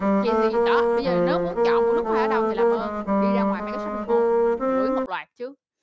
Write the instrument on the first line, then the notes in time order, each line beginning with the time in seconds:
bassoon
0.00 G3
0.25 A3
0.52 A#3
1.04 F3
1.54 A#3
2.03 A3
2.56 A#3
2.78 G#3
3.06 G3
3.57 G#3
4.06 A#3
4.58 C4